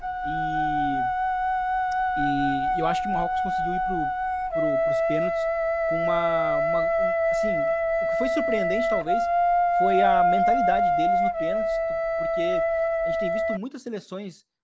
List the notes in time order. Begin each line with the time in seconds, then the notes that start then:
0.00 F#5
4.50 E5
9.05 F5
11.32 E5